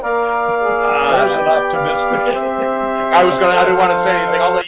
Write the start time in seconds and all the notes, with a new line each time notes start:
0.00 A#3 A#4 D5 F5
0.60 G#4
1.16 B3 G4 G5
1.74 F5
2.33 C4 C5 E5
3.49 F3 A4 F5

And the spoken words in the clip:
Uh, There's an optimistic. I was gonna. I didn't want to say anything. I'll let